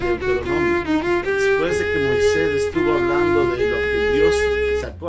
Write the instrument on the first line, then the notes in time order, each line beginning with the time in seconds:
violin
0.00 F4
0.20 F#4
0.45 F4
0.85 D#4
1.02 F4
1.24 G4
1.68 G#4
2.73 F4
3.57 G#4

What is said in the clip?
Deuteronomio. Después de que Moisés estuvo hablando de lo que Dios sacó